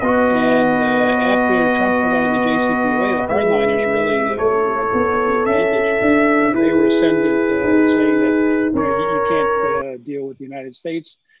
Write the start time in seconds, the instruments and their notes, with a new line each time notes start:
0.00 tuba B3, trombone F#4, horn B4, trumpet D#5
3.28 tuba G#3, trombone E4, trumpet E5
4.36 tuba A3, horn A4, trumpet C#5
4.93 tuba B3
5.45 tuba C#4, trumpet E5
6.01 tuba D4
6.52 tuba E4, horn G#4, trumpet B4
7.63 tuba D#4
8.73 tuba C#4, horn A#4, trumpet C#5